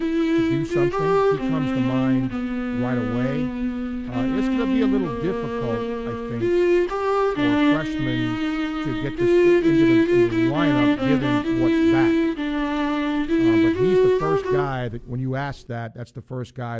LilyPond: \new Staff \with { instrumentName = "viola" } { \time 4/4 \tempo 4 = 131 e'4. f'8 g'4 c'4~ | c'4 b2.~ | b4 c'2 ais4~ | ais2 f'4 g'4 |
d'4 dis'2. | f'4 e'4 f'8 e'8 d'4 | c'8 d'8 e'2 d'4~ | d'4 e'4 fis'4 g'8 fis'8 | }